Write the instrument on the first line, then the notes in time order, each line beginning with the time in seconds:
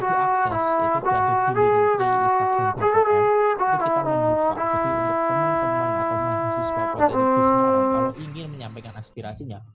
trombone
0.00 F#4
0.51 E4
1.04 F#4
1.55 G#4
1.99 F#4
2.81 G#4
2.93 A4
3.05 G#4
3.58 F#4
3.80 E4
4.04 D#4
4.56 E4
6.98 D4
7.12 C4